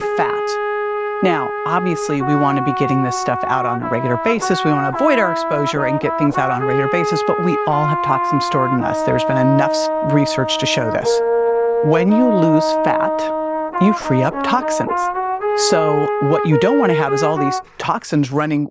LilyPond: \new Staff \with { instrumentName = "trombone" } { \time 4/4 \tempo 4 = 109 gis'1 | fis'2. e'4 | fis'4 e'4. dis'8 e'8 fis'8 | gis'2 f'2 |
dis'1 | ais2 dis'2~ | dis'4 f'8 dis'8 cis'8 dis'8 f'8 fis'8 | gis'2 ais'4 gis'8 fis'8 | }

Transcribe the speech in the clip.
fat. Now, obviously, we want to be getting this stuff out on a regular basis. We want to avoid our exposure and get things out on a regular basis, but we all have toxins stored in us. There's been enough research to show this. When you lose fat, you free up toxins. So what you don't want to have is all these toxins running